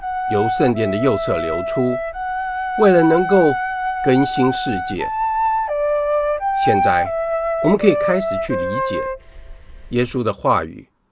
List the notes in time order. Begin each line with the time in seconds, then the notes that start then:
0.00 F#5
0.73 E5
2.12 F#5
4.98 A5
5.68 D5
6.39 G5
7.05 E5
7.78 D5
8.13 E5
8.48 C5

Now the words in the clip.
由圣殿的右侧流出，为了能够更新世界。现在我们可以开始去理解耶稣的话语